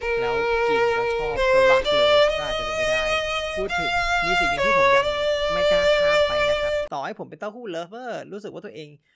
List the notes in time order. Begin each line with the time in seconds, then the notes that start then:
0.01 A#4
1.36 C5
1.84 D5
2.29 D#5
3.69 F5
4.57 C#5
5.02 D5